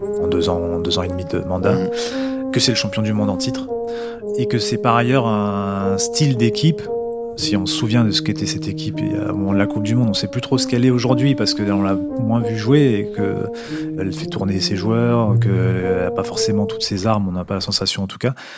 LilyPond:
\new Staff \with { instrumentName = "tuba" } { \time 4/4 \tempo 4 = 114 gis2 cis'4 ais4 | c'4 cis'4 c'4 ais4 | gis2. ais4 | gis4 ais4 dis2~ |
dis4 dis'4 d'4 cis'4 | c'4 d'4 dis'8 d'8 c'8 ais8 | gis4 ais4 dis4 f4~ | f4 ais,4 ais4 a4 | }